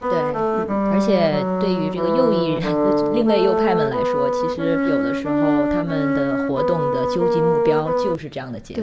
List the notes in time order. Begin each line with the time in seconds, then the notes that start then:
0.01 B3
0.33 A3
0.67 G3
1.30 F#3
1.95 E3
2.61 D3
3.25 A3
3.90 B3
4.56 C#4
5.23 D4
5.85 C#4
6.55 B3
7.18 A#3
7.83 B3